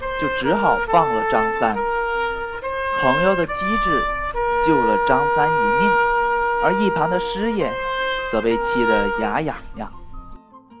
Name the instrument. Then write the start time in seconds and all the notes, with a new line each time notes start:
oboe
0.00 C5
0.44 A#4
0.87 A4
1.74 A#4
2.62 C5
3.47 D5
4.34 A#4
7.58 C5
8.49 A#4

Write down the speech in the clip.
就只好放了张三。朋友的机智救了张三一命，而一旁的师爷则被气得牙痒痒。